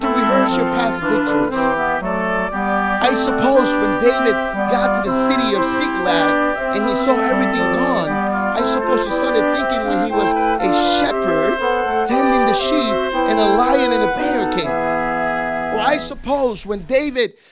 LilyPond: <<
  \new Staff \with { instrumentName = "flute" } { \time 4/4 \tempo 4 = 119 a'2 b'4 c''8 e''8 | d''1 | e''4 d''4 c''2 | d''4 e''2 d''4~ |
d''4 c''4 d''4 e''8 f''8 | g''4 f''4 e''4 fis''4 | g''4 e''4 g''4 fis''4~ | fis''4 e''2. | }
  \new Staff \with { instrumentName = "oboe" } { \time 4/4 e'4 f'2 g'4 | a'4 g'4. fis'8 g'4~ | g'4. f'8 e'4 g'4~ | g'2 a'2 |
g'8 f'8 e'8 a'8 g'2 | c''8 b'8 a'8 b'8 c''2 | d''4 c''2 b'4~ | b'8 a'8 gis'2. | }
  \new Staff \with { instrumentName = "clarinet" } { \time 4/4 c'2 d'4 c'8 b8 | a4 b4 c'4 d'4 | c'4 b4 c'4 e'4 | d'4 c'2. |
b4 c'8 f'8 e'8 d'8 c'8 d'8 | e'4 f'4 g'4 a'4 | g'4. fis'8 e'2 | dis'4 b2. | }
  \new Staff \with { instrumentName = "bassoon" } { \time 4/4 a8 g8 f4 e8 d8 e4 | fis4 g4 a4 b4 | c'4 g4 c4 c'4 | b4 c'8 b8 a8 g8 f4 |
g4 a4 b4 c'4 | a4 d'4 c'4 b8 a8 | b4 c'4 b8 a8 b4 | b,4 e2. | }
>>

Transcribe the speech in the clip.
to rehearse your past victories. I suppose when David got to the city of Ziklag and he saw everything gone, I suppose he started thinking when he was a shepherd tending the sheep and a lion and a bear came. Or I suppose when David